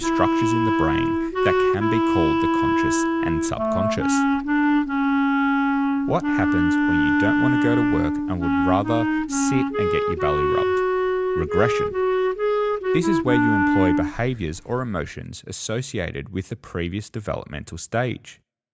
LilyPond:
\new Staff \with { instrumentName = "clarinet" } { \time 4/4 \tempo 4 = 136 e'2. fis'4 | e'1 | a4 cis'4 d'4 cis'4~ | cis'2 d'2~ |
d'2. cis'4 | dis'4 cis'4 gis'4 fis'4~ | fis'2 gis'4 fis'4 | gis'4 fis'8 e'8 d'2 | }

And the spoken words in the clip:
structures in the brain that can be called the conscious and subconscious. What happens when you don't want to go to work and would rather sit and get your belly rubbed? Regression. This is where you employ behaviors or emotions associated with the previous developmental stage.